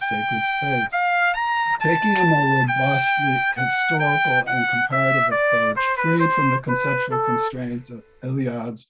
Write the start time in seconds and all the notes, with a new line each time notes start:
0.00 G5
0.92 F5
1.34 A#5
1.79 A5
2.67 G5
3.56 F#5
3.99 G5
4.46 F#5
4.91 E5
5.30 D5
5.76 C5
5.97 B4
6.19 C5
6.67 B4
7.10 A4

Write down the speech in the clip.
sacred space. Taking a more robustly historical and comparative approach, freed from the conceptual constraints of Eliade's